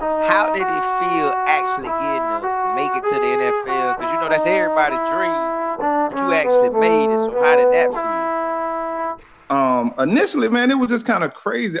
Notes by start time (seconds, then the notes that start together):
0.00 D#4
0.59 F#4
1.85 E4
2.42 F#4
3.03 G#4
3.67 F#4
3.99 E4
4.27 D#4
4.87 E4
5.80 D4
6.11 C#4
6.42 B3
6.71 A3
7.31 B3
7.95 E4